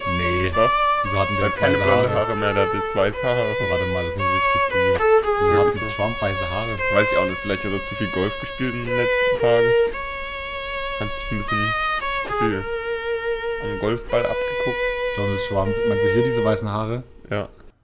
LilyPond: \new Staff \with { instrumentName = "viola" } { \time 4/4 \tempo 4 = 115 cis''4 d''4 cis''4 b'4 | a'2 b'2 | cis''4 b'8 a'8 gis'4 cis''4~ | cis''4 c''4 cis''2~ |
cis''4 b'4 ais'4 cis''4~ | cis''2 dis''4 cis''8 gis'8 | ais'2. b'4~ | b'2 ais'2 | }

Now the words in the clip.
Nee. Doch. Wieso hatten der Der hat jetzt keine weiße blonde Haare? Haare mehr, der hat jetzt weiße Haare. Warte mal, das muss ich jetzt kurz googeln. Wieso hatten so? Trump weiße Haare? Weiß ich auch nicht, vielleicht hat er zu viel Golf gespielt in den letzten Tagen. Hat sich ein bisschen zu viel am Golfball abgeguckt. Donald Trump. Meinst du hier diese weißen Haare? Ja.